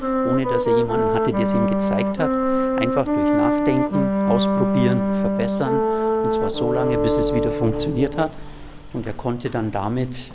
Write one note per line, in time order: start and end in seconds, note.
0.00 0.42 C4
0.42 0.63 B3
0.63 0.85 A#3
0.87 1.30 A3
1.31 2.15 G3
2.15 3.02 C4
3.04 3.90 D4
3.90 5.63 G3
5.63 6.50 A3
6.52 8.26 D3